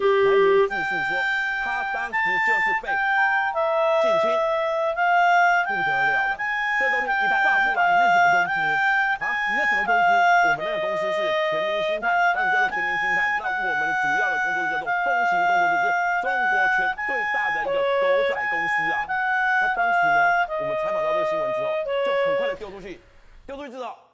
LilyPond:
\new Staff \with { instrumentName = "clarinet" } { \time 4/4 \tempo 4 = 85 g'4 g''2 a''4 | g''4 e''2 f''4 | g''4 gis''4 g''4 f''4 | g''4 gis''4 f''4 dis''4~ |
dis''4 f''8 fis''8 gis''4 fis''4~ | fis''4 f''2 fis''4 | gis''4 cis''4 gis''4 fis''4 | f''4 dis''2 cis''4 | }